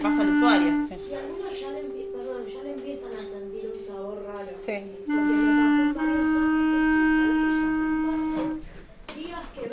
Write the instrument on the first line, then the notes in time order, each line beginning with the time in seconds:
clarinet
0.00 D4
0.87 G4
5.05 D4
5.94 D#4